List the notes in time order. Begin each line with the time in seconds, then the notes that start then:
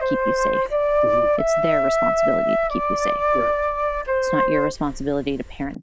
0.00 C5
0.70 D5
1.38 E5
2.69 D5
4.06 C5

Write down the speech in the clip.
keep you safe. Mm-hmm. It's their responsibility to keep you safe. Right. It's not your responsibility to parent